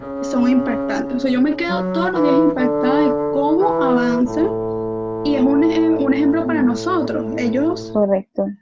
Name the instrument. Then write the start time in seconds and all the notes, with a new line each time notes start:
bassoon
0.00 C#3
1.67 F#3
2.11 E3
2.55 D3
3.58 E3
4.24 A2